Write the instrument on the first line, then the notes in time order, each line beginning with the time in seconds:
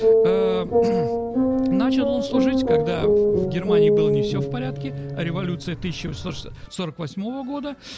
tuba
0.00 A3
0.71 A#3
1.34 C4
1.98 C#4
2.33 C4
2.66 A#3
3.00 G#3
3.34 F#3
3.65 G#3
4.30 C#3